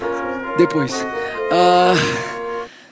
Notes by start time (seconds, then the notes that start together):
0.00 A#3 C#4 F4 A#4
0.23 C4
0.43 C#4 F4 A#4
0.88 C4 F#4 A4 D#5
1.12 A#3 A#4
1.33 A3 F4 C5
1.77 A#3 A#4 C#5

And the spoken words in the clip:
Depois. Ah,